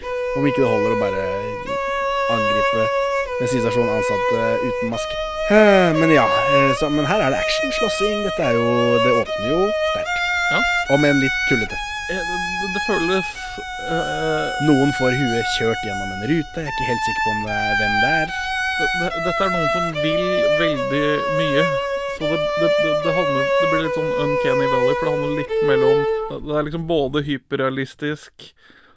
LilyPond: \new Staff \with { instrumentName = "violin" } { \time 4/4 \tempo 4 = 73 b'2 cis''2 | b'2 dis''4~ dis''16 cis''8.~ | cis''16 dis''2 cis''4 dis''8.~ | dis''16 f''4 fis''4 gis''4.~ gis''16~ |
gis''16 fis''2.~ fis''8.~ | fis''16 a''4 g''4 fis''4 e''8.~ | e''16 d''4 cis''4.~ cis''16 d''4 | cis''4 b'2 a'4 | }